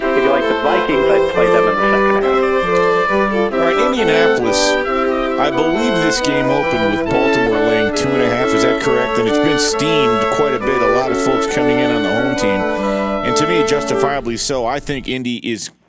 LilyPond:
<<
  \new Staff \with { instrumentName = "oboe" } { \time 4/4 \tempo 4 = 136 c''2. d''4~ | d''4 e''8 d''2~ d''8 | e''4 fis''4 g''4 e''8 dis''8 | e''8 fis''2~ fis''16 g''4~ g''16 |
a''4 fis''4 e''2~ | e''4 fis''4 e''2 | d''4 e''4 fis''2~ | fis''4 e''2. | }
  \new Staff \with { instrumentName = "violin" } { \time 4/4 g'4 a'8 b'8 c''2 | b'4 c''2 b'8 a'8 | g'4 a'4 g'2~ | g'4 c''4 b'2 |
a'2 gis'4 a'4 | cis''4 d''4 cis''2 | b'4 a'2. | b'2 a'4. g'8 | }
  \new Staff \with { instrumentName = "horn" } { \time 4/4 e'4. f'8 g'4 a'4 | g'2 a'4 g'8 f'8 | e'8 d'8 c'4 d'4 e'4~ | e'2 dis'4 e'4~ |
e'4 d'4 b4 e'4 | a'1 | fis'8 g'8 fis'8 e'8 d'2~ | d'2. cis'4 | }
  \new Staff \with { instrumentName = "bassoon" } { \time 4/4 c'8 b8 a4 e4 f4 | g4 c'4 f4 g4 | c'8 b8 a4 b4 c'4~ | c'8 b8 a4 b4 e4 |
cis'4 d'2 cis'4 | a4 d'4 a2 | b4 cis'4 d'4. cis'8 | b8 a8 g4 a2 | }
>>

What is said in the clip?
If you like the Vikings, I'd play them in the second half. All right, Indianapolis. I believe this game opened with Baltimore laying two and a half. Is that correct? And it's been steamed quite a bit. A lot of folks coming in on the home team, and to me, justifiably so. I think Indy is.